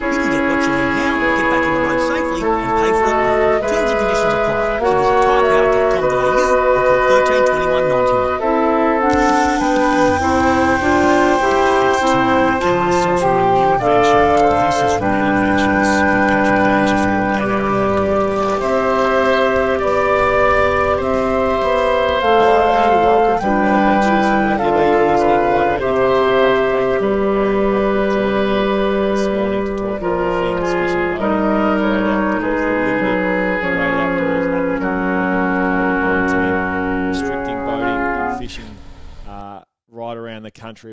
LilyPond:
<<
  \new Staff \with { instrumentName = "flute" } { \time 4/4 \tempo 4 = 50 cis''2~ cis''8 dis''8 e''4 | fis''8 e''8 dis''2 e''8 fis''8 | g''2~ g''8 a''8 g''8 f''8~ | f''8 g''2 d''4 e''8~ |
e''8 d''4 e''4 f''4 g''8~ | g''8 f''4 e''4 d''4.~ | d''2 dis''8 cis''8 b'4 | cis''8 b'8 ais'2 gis'4 | }
  \new Staff \with { instrumentName = "oboe" } { \time 4/4 gis'2 a'4 b'4 | cis''4 b'2 a'4 | b'8 c''2. d''8 | c''8 b'2. c''8~ |
c''8 d''4 c''2 b'8~ | b'8 a'8 b'8 c''4 b'4.~ | b'4 ais'8 gis'8 ais'4 gis'4~ | gis'4 fis'2~ fis'8 f'8 | }
  \new Staff \with { instrumentName = "clarinet" } { \time 4/4 e'2~ e'8 fis'8 gis'4 | fis'2. e'8 d'8~ | d'8 e'8 f'8 g'8 e'8 f'8 g'8 a'8~ | a'8 d'2 g'4.~ |
g'2~ g'8 a'4 d'8 | e'8 f'4 g'2~ g'8~ | g'4 f'4 dis'2 | cis'2.~ cis'8. b16 | }
  \new Staff \with { instrumentName = "bassoon" } { \time 4/4 cis'4 b4 a4 gis4 | ais4 b2 c'4 | b8 c'8 d'8 e'8 c'8 f4 d8~ | d8 g2. c'8~ |
c'8 b4 c'8 b8 a4 g8~ | g8 d4 c4 g4.~ | g4 f4 g4 gis8 fis8 | f4 fis4 fis,4 cis4 | }
>>